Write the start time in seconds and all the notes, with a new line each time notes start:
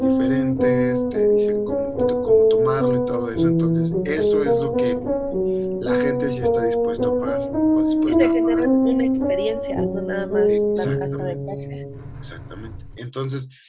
0.00 C4
0.59 B3
1.13 G#3
1.68 C#4
1.97 B3
2.25 A3
2.79 B3
3.35 E3
3.92 F#3
4.16 G#3
4.45 A#3
4.72 B3
5.05 C#4
5.32 F#3
5.86 B3
6.42 A#3
6.99 B3
7.24 C#4
7.53 D#4
8.11 E4
8.64 C4
9.20 C#4
9.76 F#3
10.30 G#3
10.84 C#3